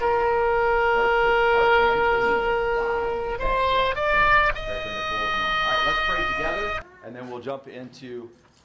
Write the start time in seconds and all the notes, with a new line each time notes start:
0.00 A#4
3.39 C5
3.95 D5
4.54 D#5